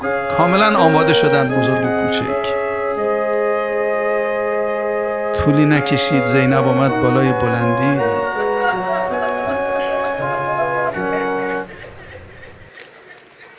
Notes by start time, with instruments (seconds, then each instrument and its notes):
0.00 tuba C#4, trombone G#4, horn C#5, trumpet F5
0.74 tuba C4, trombone A#4, trumpet G5
1.09 tuba A#3
1.48 tuba C4, trombone G#4, horn D#5, trumpet G#5
1.83 trumpet F#5
2.25 tuba C#4, horn C#5, trumpet E5
2.95 tuba G#3, horn C5, trumpet D#5
5.73 tuba C#4, horn C#5, trumpet F5
6.10 tuba B3
6.47 tuba A#3, trombone C#4, trumpet F#5
6.86 tuba D#4, trombone F#4, horn A#4
7.23 tuba C#4, horn B4, trumpet G#5
7.59 tuba B3, trombone F4, horn C#5
7.95 tuba A#3, trombone F#4, trumpet A#5
8.33 tuba G#3, horn B4
8.71 tuba F#3, horn C#5
9.09 tuba B3, trumpet G#5
9.46 tuba C#4
10.18 tuba C#3, trombone F4
10.57 horn B4
10.92 tuba F#3, trombone C#4, horn A#4, trumpet F#5